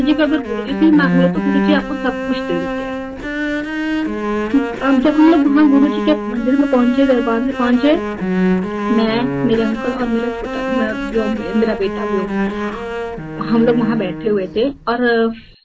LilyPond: \new Staff \with { instrumentName = "cello" } { \time 4/4 \tempo 4 = 132 c'8 ais8 gis8 g8 f4 g4 | c'2. d'4 | dis'4 gis4 ais8 c'8 cis'4 | gis2 cis'2~ |
cis'8 c'8 ais8 gis8 fis4 gis4 | cis4 cis'8 c'8 ais4 c'4 | cis'8 c'8 ais4 gis4 g8 gis8 | ais4 dis2. | }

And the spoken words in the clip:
जी को अगर गुरु जी से ही मांग लो तो गुरु जी आपको सब कुछ दे देते हैं। अब जब हम लोग वहाँ गुरु जी के मंदिर में पहुँचे, दरबार में पहुँचे, मैं, मेरे अंकल और मेरा छोटा व्योम मेरा बेटा व्योम हम लोग वहाँ बैठे हुए थे। और